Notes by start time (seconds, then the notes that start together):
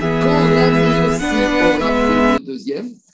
0.00 E3 B3 G#4 E5
1.19 B3 D4 B4 F#5
1.79 G#3 B3 E5